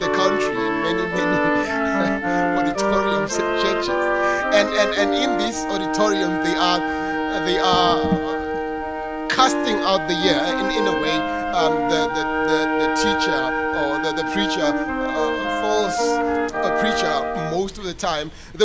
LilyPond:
<<
  \new Staff \with { instrumentName = "flute" } { \time 4/4 \tempo 4 = 109 d''4 cis''4 d''4 e''4 | f''4 d''4 dis''4 d''4 | dis''4 f''4 g''2~ | g''1~ |
g''4 gis''4 g''2 | f''2 g''2~ | g''1 | f''2 dis''2 | }
  \new Staff \with { instrumentName = "oboe" } { \time 4/4 a'1~ | a'4 ais'4 c''4 g'4~ | g'8 c''8 ais'2.~ | ais'1~ |
ais'2. c''4~ | c''4 ais'2.~ | ais'2. c''4~ | c''4 ais'8 gis'8 g'2 | }
  \new Staff \with { instrumentName = "clarinet" } { \time 4/4 fis'4 e'4 d'4 cis'4 | d'4 g'4 f'2 | dis'8 gis'8 g'8 f'8 dis'2~ | dis'1~ |
dis'4 f'4 dis'2~ | dis'4 d'4 dis'2~ | dis'1~ | dis'4 d'4 ais2 | }
  \new Staff \with { instrumentName = "bassoon" } { \time 4/4 d4 a4 b4 a8 g8 | f4 g4 a4 b4 | c'4 d'4 dis'2~ | dis'4 dis2. |
dis'4 d'4 dis'8 d'8 c'8 ais8 | gis4 ais4 dis2~ | dis2 dis'8 d'8 c'8 ais8 | gis4 ais4 dis2 | }
>>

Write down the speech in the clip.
the country in many, many auditoriums and churches. And, and, and in these auditoriums, they are, they are casting out the year. In, in a way, um, the, the, the, the, teacher or the, the preacher uh, falls a preacher most of the time, they